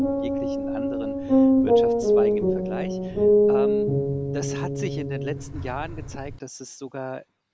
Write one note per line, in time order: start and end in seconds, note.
0.00 1.29 C#4
1.29 1.66 C4
1.67 2.02 A#3
2.02 2.39 G#3
2.40 3.14 F#3
3.15 3.87 G#3
3.87 5.35 C#3